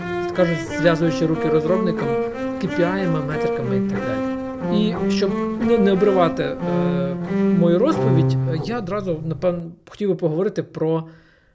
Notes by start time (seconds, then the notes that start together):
0.00 F4
0.34 E4
0.69 D4
1.02 C4
1.33 A#3
1.65 A3
2.01 A#3
2.33 C4
2.67 D4
2.98 C4
3.31 A#3
3.64 G3
3.98 C4
4.61 F3
4.97 G3
5.29 A3
5.63 A#3
5.94 C4
6.60 F3
7.27 G3
7.94 C3